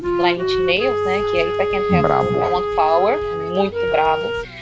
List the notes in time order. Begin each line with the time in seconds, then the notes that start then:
0.00 F4
0.36 F#4
0.77 G#4
3.72 A#4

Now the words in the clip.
Nine Inch Nails, né? Que é If I Can't Have I Want Power, muito brabo.